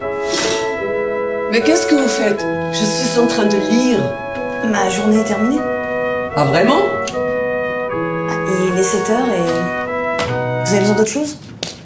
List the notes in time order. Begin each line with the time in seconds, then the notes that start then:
0.00 C#4 E4 G#4 E5
0.40 A4
0.77 G#3 B4
1.58 A3 C#5 F#5
2.36 E3 B4 G#5
3.16 E4
3.52 D#4
3.93 C#4 C#5
4.35 B3
4.73 A#3 F#4 F#5
5.13 E5
5.51 B3 B4 D#5
6.30 A#3 C#5 E5
7.11 B3 B4 D#5
7.89 E3 G#4 C#5
8.67 F#3 F#4 A#4
9.45 B3 B4 D#5
9.86 E4 E5
10.26 B2 D#4 F#5
10.66 F#4